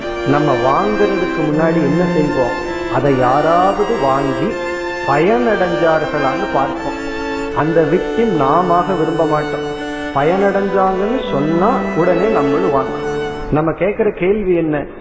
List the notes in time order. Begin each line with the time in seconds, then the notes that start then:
0.00 A#3 F4 D5 G5
0.75 C4 E4 C5
1.50 F3 F4 A5
2.27 F4
2.66 E4
2.99 D4 D5 A#5
3.76 E4 G4 C5
4.50 F4 A5
5.26 A#3 D5 G5
6.01 C4 E4 C5
6.38 A#4
6.75 C#4 A4 A5
7.51 D4 F#5
8.28 D3
9.77 D4
10.14 C#4
10.49 B3 B4
10.88 A3
11.24 G3 E5
12.00 A3 C#4 A4
12.78 D3 A3 F#5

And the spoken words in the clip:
நம்ம வாங்குறதுக்கு முன்னாடி என்ன செய்வோம்? அதை யாராவது வாங்கி பயனடைஞ்சார்களான்னு பார்ப்போம். அந்த விக்டிம் நாம விரும்ப மாட்டோம். பயனடைஞ்சாங்கன்னு சொன்னா உடனே நம்மளும் வாங்கும் நம்ம கேட்கிற கேள்வி என்ன?